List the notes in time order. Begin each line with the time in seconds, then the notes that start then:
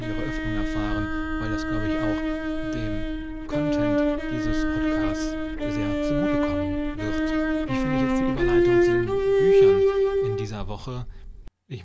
0.00 D#4
3.50 D4
4.17 D#4
5.58 D4
6.97 D#4
7.67 C4
8.38 F4
9.06 G4